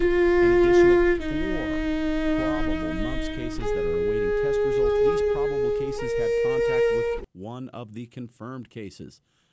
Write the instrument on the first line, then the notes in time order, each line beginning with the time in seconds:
viola
0.00 F4
1.19 D#4
3.60 G#4
5.98 A#4